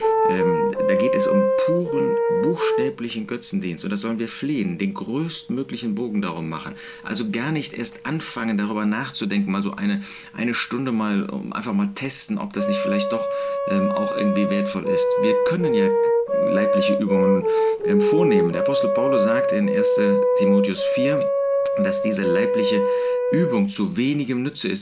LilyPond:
\new Staff \with { instrumentName = "horn" } { \time 4/4 \tempo 4 = 81 a'8 ais'8 c''4. ais'4 a'8 | ais'1~ | ais'1~ | ais'1~ |
ais'4 cis''2. | b'4 ais'4 cis''4 b'8 a'8 | gis'4 cis''4. b'4. | cis''2 b'2 | }